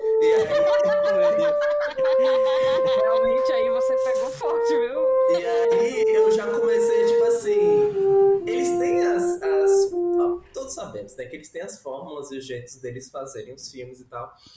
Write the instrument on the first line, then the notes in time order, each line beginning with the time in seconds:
horn
0.00 A4
0.47 D5
1.95 C5
4.40 A#4
4.92 C5
5.43 A#4
5.93 A4
6.43 A#4
7.42 G#4
7.92 G4
8.40 F4
9.41 G4
9.91 F4